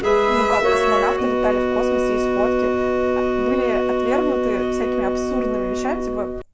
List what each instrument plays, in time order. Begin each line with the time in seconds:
0.00 tuba G#3, clarinet G#4, flute B4, violin E5
0.60 tuba A#3, clarinet F#4, flute C#5
1.17 tuba B3, flute B4, violin D#5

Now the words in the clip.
ну как космонавты летали в космос, есть фотки, а, были отвергнуты всякими абсурдными вещами, типа,